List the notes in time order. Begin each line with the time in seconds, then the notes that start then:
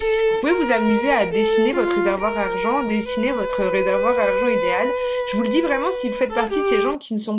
0.00 A4
0.44 A#4
1.31 A4
1.73 F4
2.18 A#4
3.05 B4
6.28 A4
6.49 G4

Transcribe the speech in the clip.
Vous pouvez vous amuser à dessiner votre réservoir à argent, dessiner votre réservoir à argent idéal. Je vous le dis vraiment si vous faites partie de ces gens qui ne sont